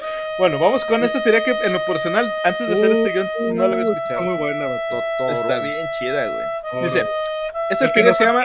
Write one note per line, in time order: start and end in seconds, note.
0.00 3.53 D#5
3.56 6.62 E5
6.62 7.50 D#5
7.52 8.38 E5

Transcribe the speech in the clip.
Bueno, vamos con esta teoría que en lo personal, antes de hacer este guion, no la había Uh, escuchado. Está muy buena. Totoro. Está bien chida, güey. Dice, esta El que, teoría no se sepa, llama...